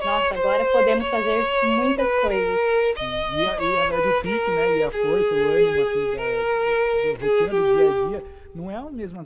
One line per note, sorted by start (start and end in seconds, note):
0.00 0.33 C#5
0.35 1.00 C5
1.00 1.97 C#5
1.97 2.29 B4
2.29 2.94 A#4
2.96 3.59 D#5
3.59 3.90 C#5
3.90 4.23 B4
4.24 4.89 A#4
4.92 6.17 G#4
6.17 7.15 A#4
7.21 7.50 G#4
7.50 8.15 G4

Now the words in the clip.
nossa, agora podemos fazer muitas coisas. Sim, e a, e a verdade o pique, né, e a força, o ânimo, assim, da do, do, rotina do dia a dia, não é a mesma